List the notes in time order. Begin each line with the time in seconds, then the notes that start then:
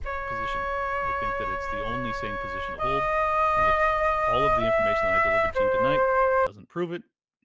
0.05 C#5
2.78 D#5
4.59 E5
5.54 C5